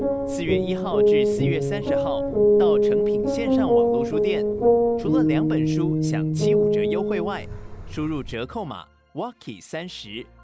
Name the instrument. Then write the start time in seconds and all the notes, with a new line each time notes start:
tuba
0.00 C#4
0.47 F#3
0.91 G#3
1.39 C#3
1.86 C#4
2.33 G#3
3.24 C#4
3.45 C4
3.67 A#3
4.11 G#3
4.61 A#3
5.04 D#3
6.39 G#3